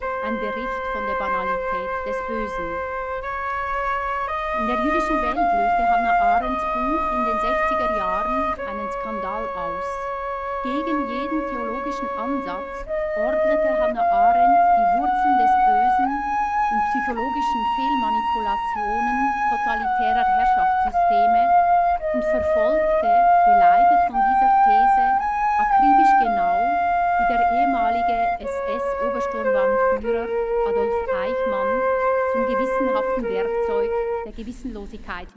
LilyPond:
\new Staff \with { instrumentName = "flute" } { \time 4/4 \tempo 4 = 56 c''2. cis''4 | dis''4 f''4 dis''2 | cis''1 | dis''4 f''4 fis''4 gis''4 |
ais''4. gis''4 fis''4 f''8~ | f''8 dis''4 f''4 g''4 gis''8 | g''8 f''2 cis''4 c''8 | ais'4 c''2 ais'4 | }